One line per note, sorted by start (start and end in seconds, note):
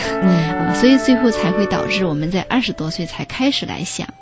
0.00 0.23 A3
0.00 0.42 C#4
0.00 2.14 A4
0.00 0.41 E5
0.23 0.44 G3
0.41 0.66 F#3
0.41 1.05 D4
0.41 0.83 F#5
0.66 0.87 G3
0.86 1.29 A3
0.86 1.28 E5
1.06 1.27 C#4
1.28 2.14 D3
1.28 2.16 F#4
1.28 2.14 D5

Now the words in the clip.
嗯嗯， 所以最后才会导致我们在二十多岁才开始来想。